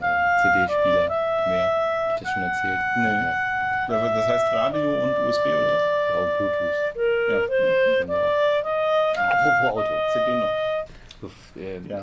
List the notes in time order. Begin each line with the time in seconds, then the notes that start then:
0.00 F5
0.67 D5
1.08 E5
2.23 F#5
3.89 E5
4.71 D5
6.95 A#4
7.48 C5
8.07 D5
8.63 D#5
9.15 F5
9.74 D#5